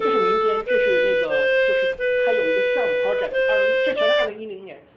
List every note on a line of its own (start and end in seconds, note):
0.00 0.65 A4
0.66 1.29 B4
1.29 1.95 C5
1.98 3.30 B4
3.31 3.95 C5
3.95 4.28 D5